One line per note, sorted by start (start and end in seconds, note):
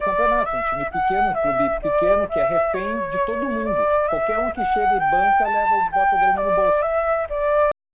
0.00 0.45 D5
0.45 0.90 E5
0.91 1.34 F#5
1.34 1.79 E5
1.82 2.28 D5
2.29 2.73 E5
2.73 3.64 C#5
3.65 4.08 D5
4.08 4.53 E5
4.55 4.99 F#5
4.99 5.44 G5
5.44 5.89 A5
5.92 6.36 G5
6.36 6.82 D5
6.82 7.27 E5
7.29 7.71 D5